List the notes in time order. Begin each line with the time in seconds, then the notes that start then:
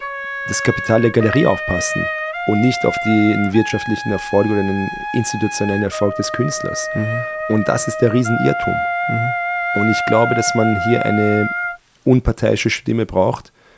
0.00 C#5
1.19 D#5
2.32 F5
3.52 G#5
5.90 D#5
8.24 F5